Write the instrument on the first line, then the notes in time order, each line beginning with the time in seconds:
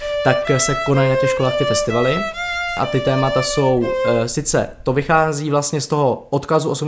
violin
0.00 D5
0.44 E5
0.92 C5
1.39 D5
1.89 E5
2.33 F5
2.82 D5
3.81 C5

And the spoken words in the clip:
tak se konají na těch školách ty festivaly a ty témata jsou, e, sice to vychází vlastně z toho odkazu